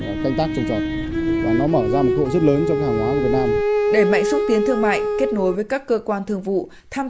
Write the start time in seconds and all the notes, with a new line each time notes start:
0.00 D#4
1.12 E4
1.69 F#4
2.25 G#4